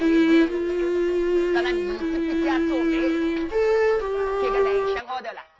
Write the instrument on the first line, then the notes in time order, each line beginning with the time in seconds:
viola
0.00 E4
0.48 F4
1.99 E4
3.51 A4
4.00 G4